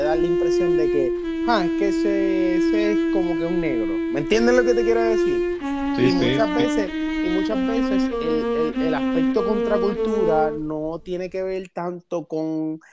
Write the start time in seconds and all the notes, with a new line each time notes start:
0.00 F4
1.23 E4
4.34 F4
5.60 C#4
6.22 D4
6.88 D#4
7.50 C4
8.10 A#3
8.74 C4
9.35 A#3
9.95 A3